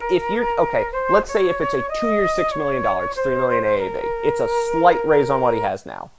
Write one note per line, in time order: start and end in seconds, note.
0.00 0.92 A#4
0.92 1.23 C5
1.27 1.89 C#5
1.89 2.51 D#5
2.51 3.14 C#5
3.16 3.79 C5
3.79 5.68 A#4